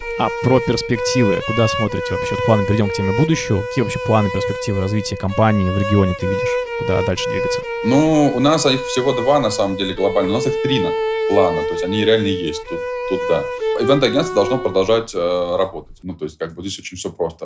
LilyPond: \new Staff \with { instrumentName = "violin" } { \time 4/4 \tempo 4 = 128 ais'2 b'4 cis''4 | b'2 ais'4 b'4~ | b'2.~ b'16 cis''8.~ | cis''4~ cis''16 b'4 ais'4 b'8.~ |
b'16 ais'4 b'2~ b'8.~ | b'4~ b'16 a'2~ a'8.~ | a'2. b'4~ | b'4 a'8 g'8 fis'2 | }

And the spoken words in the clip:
А про перспективы, куда смотрите вообще? Вот планы, перейдем к теме будущего. Какие вообще планы, перспективы развития компании в регионе ты видишь? Куда дальше двигаться? Ну, у нас их всего два, на самом деле, глобально. У нас их три плана, то есть они реально есть. Тут тут да. Ивент-агентство должно продолжать э, работать. Ну, то есть, как бы здесь очень все просто.